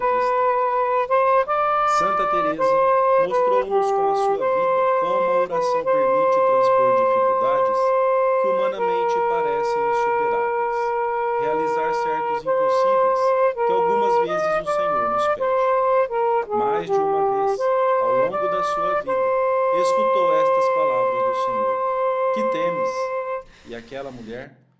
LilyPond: \new Staff \with { instrumentName = "saxophone" } { \time 4/4 \tempo 4 = 82 b'4. c''8 d''4. c''8~ | c''8 b'8 g'4 c''4. b'8 | c''1 | ais'1~ |
ais'4 c''4. ais'4 dis''8 | d''4 c''4 ais'8 gis'8 g'4 | c''4 d''4 c''2~ | c''1 | }